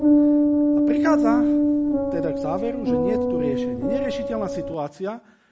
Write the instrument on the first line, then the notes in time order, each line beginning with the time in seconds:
tuba
0.00 D4
1.90 C#4
2.85 B3
3.81 C#4